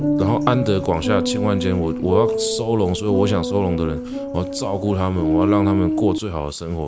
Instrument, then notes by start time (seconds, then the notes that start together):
tuba
0.00 D4
0.50 C#4
1.03 B3
2.06 A3
3.08 B3
4.11 C#4
5.17 D#4